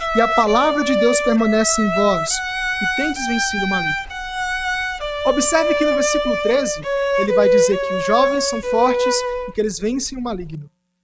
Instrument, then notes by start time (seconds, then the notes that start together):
violin
0.00 E5
0.47 D5
1.38 E5
2.29 F#5
3.15 G5
4.10 F#5
5.00 D5
6.83 C#5
7.28 B4
7.71 C#5
8.62 B4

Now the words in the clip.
e a palavra de Deus permanece em vós, e tendes vencido o maligno. Observe que no versículo 13, ele vai dizer que os jovens são fortes e que eles vencem o maligno.